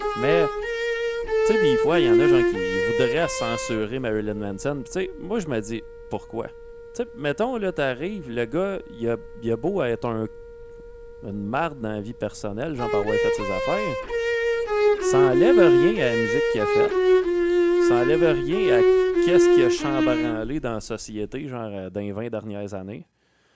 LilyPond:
\new Staff \with { instrumentName = "viola" } { \time 4/4 \tempo 4 = 94 gis'4 ais'4 a'4 f'4 | ais'4 c''4 ais'2~ | ais'1~ | ais'1~ |
ais'1 | gis'8 ais'8 c''4 ais'4 gis'8 fis'8 | f'4 ais'4 gis'8 fis'8 f'4~ | f'4 fis'4 f'4 dis'4 | }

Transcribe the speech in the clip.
Mais, tu sais, des fois, il y en a, gens qui voudraient censurer Marilyn Manson. Tu sais, moi, je me dis, pourquoi? Tu sais, mettons, là, t'arrives, le gars, il a, il a beau être un, une marde dans la vie personnelle, genre, par avoir fait ses affaires. Ça enlève rien à la musique qu'il a faite. Ça enlève rien à qu'est-ce qui a chambranlé dans la société, genre, euh, dans les 20 dernières années.